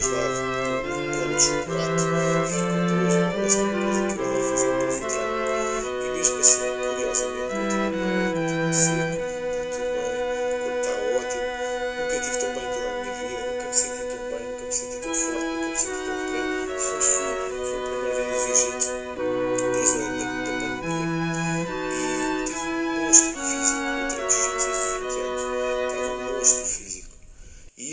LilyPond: <<
  \new Staff \with { instrumentName = "violin" } { \time 4/4 \tempo 4 = 72 e''4 f''4 e''4 d''4~ | d''4 c''4 e''4 dis''4~ | dis''4 e''8 fis''8 g''4 fis''4~ | fis''1~ |
fis''2 gis''4 fis''4 | e''4 dis''2 b'4 | fis''4 gis''4 a''4 gis''4 | fis''4 e''4 dis''2 | }
  \new Staff \with { instrumentName = "violin" } { \time 4/4 c''4. b'8 c''4. a'8 | b'4 g'4 c''4 b'4~ | b'1~ | b'1~ |
b'1 | cis''4 b'2 fis'4 | b'1 | cis''2 b'2 | }
  \new Staff \with { instrumentName = "clarinet" } { \time 4/4 g'4 f'4 g'4 a'4 | g'8 f'8 e'4 fis'2~ | fis'4 e'2 dis'4~ | dis'1~ |
dis'2 e'4 fis'4~ | fis'2. dis'4~ | dis'4 e'4 fis'4 e'4 | cis'4 fis'2. | }
  \new Staff \with { instrumentName = "cello" } { \time 4/4 c4 d4 e4 f4 | g4 c4 a4 b4~ | b4 g8 fis8 e4 b4~ | b1~ |
b2 e'4 dis'4 | ais4 b2 b,4~ | b,4 e4 dis'4 e'4 | ais2 b2 | }
>>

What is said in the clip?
gelado com cone de chocolate e com duas bolas, que é uma coisa que eu adoro fazer depois do treino, e mesmo assim, curiosamente, continuo magro, continuo seco, está tudo bem, o corpo está ótimo, Nunca estive tão bem toda a minha vida, nunca me senti tão bem, nunca me senti tão forte, nunca me senti tão pleno. Hoje fui, foi o primeiro dia de jiu-jitsu, desde a da, da pandemia, e estava um monstro físico. Eu treino jiu-jitsu desde os 20 anos. Estava um monstro físico. E